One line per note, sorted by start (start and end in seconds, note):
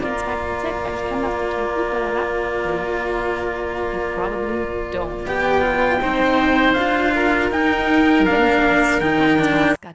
0.00 5.25 A#3
0.00 5.26 F4
0.00 6.00 D5
0.00 5.27 A#5
5.26 6.01 B3
5.26 5.61 G4
5.26 6.73 G5
5.61 5.99 F4
6.01 6.75 C4
6.01 6.76 D#4
6.01 7.14 C5
6.73 7.50 D4
6.73 7.52 F4
6.73 7.48 F5
7.15 9.76 A#4
7.50 8.25 D#4
7.50 8.26 D#4
7.50 8.25 G5
8.25 9.01 A#3
8.25 9.01 D4
8.25 9.00 F5
9.00 9.76 D#3
9.00 9.38 D#4
9.00 9.75 G5
9.38 9.75 D4